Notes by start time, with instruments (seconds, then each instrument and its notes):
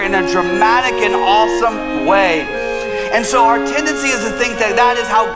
0.00 double bass C#4, viola F4, clarinet C#5, oboe G#5
0.44 double bass C4
0.82 double bass A#3, viola F#4, oboe A#5
1.25 viola F4
1.64 double bass C4, viola D#4, clarinet D#5, oboe G#5
2.07 clarinet C#5
2.44 viola G#4, clarinet C5
2.51 double bass A#3
2.87 double bass G#3
3.28 double bass C#4, clarinet C#5, oboe F5
4.15 double bass C4
4.51 double bass A#3, viola A#4, oboe F#5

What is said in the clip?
in a dramatic and awesome way. And so our tendency is to think that that is how